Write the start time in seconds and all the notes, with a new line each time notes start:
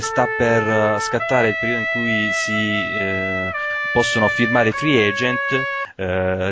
0.02 A4
1.18 E5
3.53 D5
4.72 C#5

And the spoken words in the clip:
sta per uh, scattare il periodo in cui si eh, possono firmare i free agent, eh,